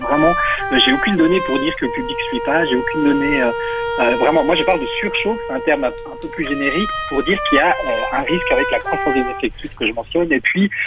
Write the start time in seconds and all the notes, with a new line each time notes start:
0.00 D5
0.58 G4
1.16 C5
1.81 A#4
6.42 D#5
7.35 D5
7.62 C5
8.25 B4
8.84 G4